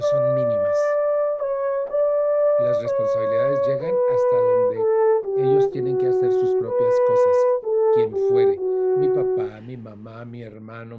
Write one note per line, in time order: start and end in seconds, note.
0.00 1.39 D5
1.39 1.87 C#5
1.89 2.84 D5
2.84 3.80 C#5
3.80 4.75 B4
4.75 5.23 A4
5.23 5.71 G4
5.71 6.66 F#4
6.66 7.61 B4
7.63 8.10 A4
8.11 8.56 G4
8.56 9.52 F#4